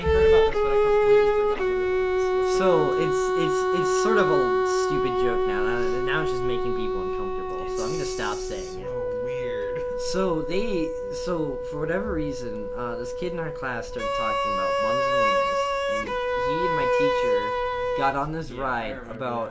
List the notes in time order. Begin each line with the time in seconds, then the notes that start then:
0.00 A4
0.53 G#4
1.58 F#4
8.82 B4
13.98 C#5
16.07 B4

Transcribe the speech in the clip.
heard about this, but I completely forgot what it was. What's So it's it's it's sort of a stupid joke now. Now- Now it's just making people uncomfortable. so I'm gonna stop saying it. So weird. So they, so for whatever reason, uh, this kid in our class started talking about buns and wieners, and he and my teacher got on this Yeah, ride remember about